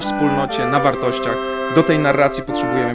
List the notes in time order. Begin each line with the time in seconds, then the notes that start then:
0.00 G3 D4 B4 G5
0.47 A3 G4 D5 F5
0.72 B3
0.92 C4 C5 E5
2.46 D4 F4 A4 F5